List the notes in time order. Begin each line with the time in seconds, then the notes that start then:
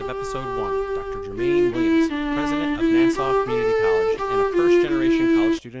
0.00 G4
1.37 F4
1.74 E4
2.09 D4
2.79 E4
3.15 G4
3.47 A4
4.18 G4
4.53 F4
4.88 E4